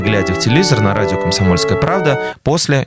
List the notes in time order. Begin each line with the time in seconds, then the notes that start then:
0.00 E3 C#4 G4 E5
0.46 D3 D4 F#4 F#5
0.92 G3 B4 E5
1.43 A3 C#4 A4
1.89 F#3 D#4 F#5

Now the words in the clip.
«Глядя в телевизор» на радио «Комсомольская правда» после